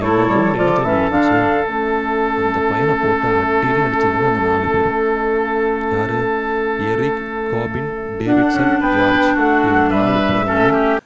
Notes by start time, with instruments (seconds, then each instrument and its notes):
0.00 bassoon A3, clarinet E4, oboe A4, flute C#5
0.27 bassoon G3
0.55 bassoon F3, clarinet F4, flute D5
0.82 bassoon E3, clarinet C#4, flute E5
1.09 bassoon D3, clarinet D4, flute F5
1.64 bassoon A3, clarinet C#4, flute E5
8.24 bassoon D4, clarinet D4, flute F#5
8.52 bassoon C#4
8.79 bassoon B3, oboe B4, flute G5
9.34 bassoon A3, oboe F#4, flute F#5
9.90 bassoon G3, oboe B4, flute E5
10.44 bassoon A3, clarinet C#4, oboe A4
10.73 oboe G4